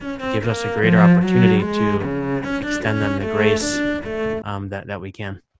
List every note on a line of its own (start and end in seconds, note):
0.00 0.20 C#4
0.20 0.40 C4
0.43 0.83 A#3
0.83 1.22 F3
1.22 1.60 F#3
1.60 2.00 G#3
2.03 2.43 C#3
2.43 2.62 C#4
2.62 2.82 D4
2.84 3.21 C#4
3.21 3.60 A3
3.60 4.01 D4
4.04 4.42 A3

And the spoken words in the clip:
it gives us a greater opportunity to extend them the grace um, that that we can.